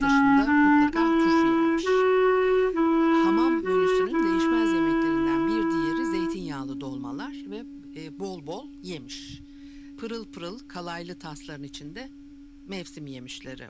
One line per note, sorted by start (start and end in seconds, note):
0.00 0.44 C#4
0.44 0.90 D4
0.93 1.83 E4
1.83 2.73 F#4
2.73 3.62 E4
3.62 4.07 F#4
4.10 6.36 E4
6.36 13.63 C#4